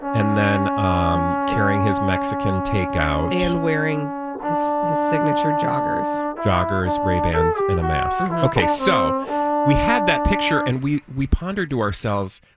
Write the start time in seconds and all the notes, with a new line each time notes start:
0.00 C#4
4.42 D4
6.36 E4
6.84 D4
7.33 A4
7.55 G4
7.81 F#4
8.30 E4
8.59 D4
8.78 C4
9.28 D4